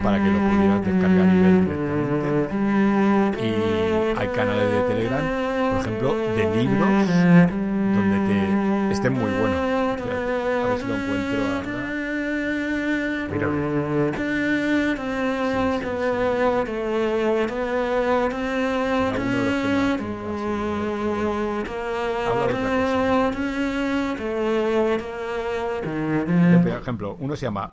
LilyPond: \new Staff \with { instrumentName = "cello" } { \time 4/4 \tempo 4 = 72 g4 fis4 d4 g4 | a4 b4 c'4 a4 | g8 f8 g2 c'4 | b4 cis'4 d'2 |
d4 d'4 c'4 b4 | a4 b4 c'4 cis'4 | gis2 ais4 c'4 | cis'4 a4 ais4 dis8 f8 | }